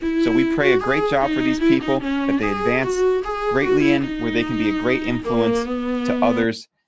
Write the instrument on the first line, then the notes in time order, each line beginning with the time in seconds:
viola
0.01 E4
0.60 F#4
0.80 G#4
1.21 D#4
1.60 E4
1.81 D#4
2.00 C#4
2.41 G#4
2.82 F#4
3.23 G#4
3.62 F#4
3.80 E4
4.02 D#4
5.24 A#3
5.65 B3